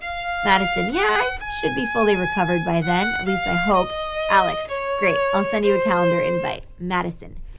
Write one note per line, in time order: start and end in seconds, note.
0.00 0.92 F5
0.92 1.38 F#5
1.40 2.81 G#5
2.81 3.26 F#5
3.26 3.72 F5
3.74 4.67 D#5
4.68 5.62 C#5
5.62 6.56 C5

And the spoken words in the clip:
Madison, yeah, I should be fully recovered by then. At least I hope. Alex, great. I'll send you a calendar invite. Madison,